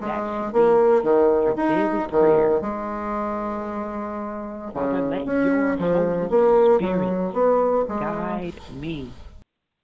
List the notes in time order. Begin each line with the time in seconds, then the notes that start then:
0.00 G#3
0.52 A#3
1.02 D#3
1.56 D#4
2.11 D#3
2.61 G#3
4.73 C#3
5.25 C#4
5.78 F3
6.29 A#3
6.80 F#3
7.32 B3
7.88 G#3